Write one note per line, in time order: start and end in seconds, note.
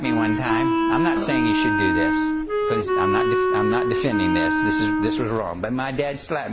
0.00 0.40 D#4
0.44 1.25 E4
1.25 2.45 D#4
2.45 2.84 G#4
2.84 4.05 F#4
4.07 5.27 D#4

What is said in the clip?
me one time. I'm not saying you should do this. I'm not def- I'm not defending this. This is this was wrong. But my dad slapped